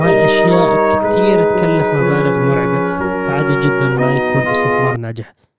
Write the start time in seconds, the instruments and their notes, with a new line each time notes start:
0.00 tuba G3, trombone D#4, horn A#4, trumpet D#5
0.50 trumpet C#5
1.01 tuba G#3, horn G#4, trumpet B4
1.51 tuba F#3
1.98 tuba F3, trombone C#4
2.98 tuba F#3, horn F#4, trumpet A#4
3.96 tuba B3, trombone D#4, trumpet D#5
4.45 trombone F4, horn G#4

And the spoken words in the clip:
هاي الأشياء كتير تكلف مبالغ مرعبة. فعادي جدا ما يكون استثمار ناجح.